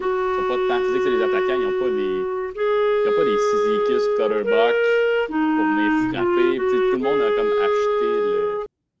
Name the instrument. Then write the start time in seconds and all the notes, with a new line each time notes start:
clarinet
0.00 F#4
2.54 G#4
4.43 A#4
5.29 D#4
6.14 F4
6.54 F#4
6.99 G#4